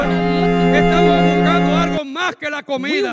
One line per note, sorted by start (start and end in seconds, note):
0.00 1.98 F3
0.00 1.02 C4
0.00 1.98 G#4
0.00 1.98 F5
1.02 1.98 C#4